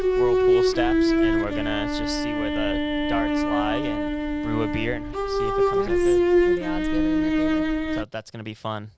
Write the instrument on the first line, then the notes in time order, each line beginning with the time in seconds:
viola
0.00 F#4
0.74 E4
1.48 D4
5.13 G4
5.87 F4
6.61 D#4